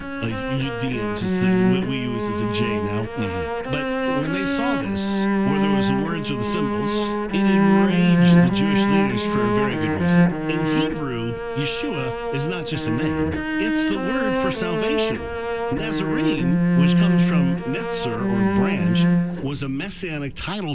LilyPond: \new Staff \with { instrumentName = "cello" } { \time 4/4 \tempo 4 = 99 cis'8 c'8 ais8 gis8 fis4 gis4~ | gis4 ais4 c'4 cis'4 | g2 gis2 | g4 f4 g4 gis4 |
dis8 f8 dis4 ais2~ | ais4 dis4 dis'4 c'4 | a4 ais4 dis4 f4~ | f4 ais4 g4 f4 | }